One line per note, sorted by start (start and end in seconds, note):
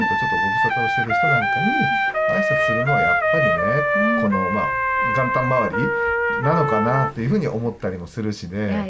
0.00 0.69 A5
0.69 1.05 G5
1.08 1.41 F5
1.41 2.13 G5
2.13 2.85 D#5
2.86 3.21 F5
3.21 3.57 D#5
3.57 4.28 D5
4.31 5.72 C5
5.72 6.42 A#4
6.42 7.14 A4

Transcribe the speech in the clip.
えー、とちょっとご無沙汰をしてる人なんかに挨拶するのはやっぱりね、うん。このまあ元旦周りなのかなっていうふうに思ったりもするしね。